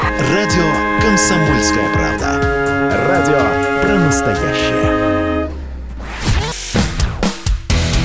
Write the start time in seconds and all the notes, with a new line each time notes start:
0.00 G#3 D#4 C5 G#5
2.20 C#3 C#4 G#4 F5
3.29 C#4
4.35 C4 D#4 D#5